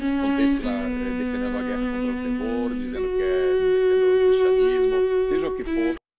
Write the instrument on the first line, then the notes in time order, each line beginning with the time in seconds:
viola
0.00 C#4
0.62 B3
2.95 F#4
5.66 E4